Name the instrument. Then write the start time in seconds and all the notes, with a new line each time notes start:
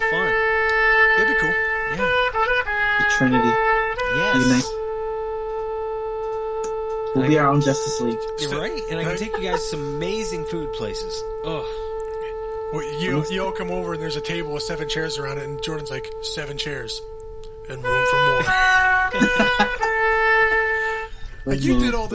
oboe
0.00 A4
1.98 B4
2.33 A4
2.46 B4
2.65 G#4
3.31 A4
3.96 B4
4.62 A4
17.83 B4
18.45 F#4
19.11 B4
19.79 A4